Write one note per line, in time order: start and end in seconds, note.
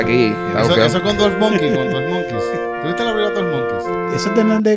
0.00 1.12 F3
0.00 4.23 F4
0.00 1.15 A4
0.00 2.30 C5
1.15 1.54 G3
1.15 1.54 A#4
1.54 2.30 A3
1.54 2.69 C5
2.31 3.84 A#3
2.31 3.83 D5
2.69 3.84 A#4
3.83 4.60 F3
3.83 4.60 A4
3.83 4.60 C5
4.23 4.60 E4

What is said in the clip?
aquí. Eso, eso con 12 Monkeys, con 12 Monkeys. ¿Tuviste la película 12 Monkeys? Eso es de, de